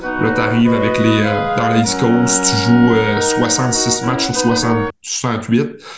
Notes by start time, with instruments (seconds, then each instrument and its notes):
0.00 bassoon B2, clarinet D#4, oboe F#4, flute B4
0.62 bassoon B3, clarinet F#4, oboe B4, flute D#5
1.22 bassoon G#3, clarinet G#4, flute F5
1.82 bassoon F#3, clarinet C#4, oboe A#4, flute F#5
3.05 bassoon D#3, clarinet D#4
3.71 bassoon D#4, clarinet F#4
3.98 bassoon C#4, clarinet E4
4.31 bassoon B3, clarinet D#4, oboe B4
4.61 bassoon A#3, oboe C#5